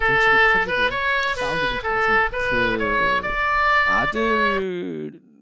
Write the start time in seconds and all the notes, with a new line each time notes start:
0.00 A4
0.67 B4
0.90 C#5
1.36 B4
1.83 A4
2.32 B4
2.79 C#5
3.22 D5
4.14 C#5